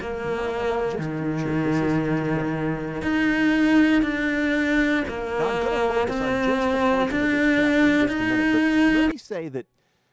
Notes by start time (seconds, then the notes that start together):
0.00 A#3
0.98 D#3
3.01 D#4
4.02 D4
5.07 A#3
6.07 C4
7.10 D4
8.08 D#4